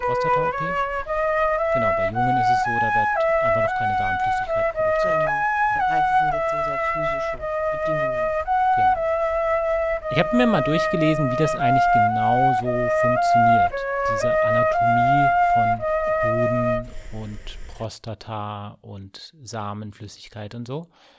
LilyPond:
\new Staff \with { instrumentName = "flute" } { \time 4/4 \tempo 4 = 114 b'4 cis''4 dis''4 e''4 | fis''4 gis''4 e''4 fis''4~ | fis''8 e''8 dis''4 gis''4 fis''4 | e''2 dis''2 |
fis''4 e''2 dis''4~ | dis''2 f''4 fis''4 | dis''4 f''4 cis''4 dis''4 | f''2 dis''2 | }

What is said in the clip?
Prostata-OP. Genau, bei Jungen ist es so, da wird einfach noch keine Samenflüssigkeit produziert. Genau. Das heißt, es sind jetzt so sehr physische Bedingungen. Genau. Ich habe mir mal durchgelesen, wie das eigentlich genau so funktioniert. Diese Anatomie von Hoden und Prostata und Samenflüssigkeit und so.